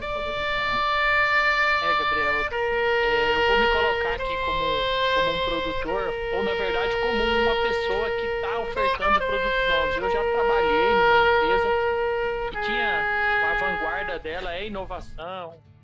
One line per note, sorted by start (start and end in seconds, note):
0.00 2.50 D5
2.51 4.17 A#4
4.18 5.85 C5
5.86 8.75 A#4
8.75 8.96 C5
9.01 9.19 D5
9.19 10.01 C5
10.01 12.51 A#4
12.54 14.20 G#4